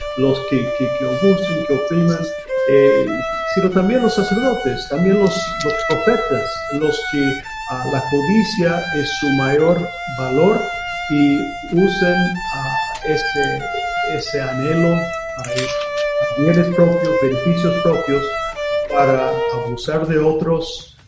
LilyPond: \new Staff \with { instrumentName = "violin" } { \time 4/4 \tempo 4 = 97 d''1 | c''4 e''4 fis''2 | e''2. fis''4 | a''2 g''4. f''8~ |
f''2. g''4 | a''4 g''4 f''4 e''4~ | e''4 d''2 c''4 | d''4 e''4 d''8 c''8 ais'4 | }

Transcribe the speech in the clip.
los que, que, que que oprimen, eh, sino también los sacerdotes, también los, los profetas, los que uh, la codicia es su mayor valor y usen uh, ese, ese anhelo para bienes propios, beneficios propios, para abusar de otros,